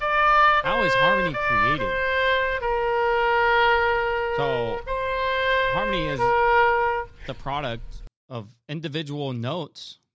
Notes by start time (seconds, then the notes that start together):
0.00 D5
0.63 C5
1.33 D5
1.78 C5
2.60 A#4
4.86 C5
6.18 A#4